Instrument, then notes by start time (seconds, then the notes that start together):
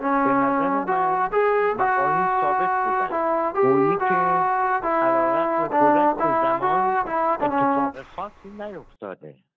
trombone
0.00 C#4
0.87 F#4
1.31 G#4
1.78 F#4
3.10 E4
3.54 G4
3.99 F#4
4.82 E4
5.71 D4
6.19 E4
6.61 F#4
7.06 E4
7.40 D4
7.49 C#4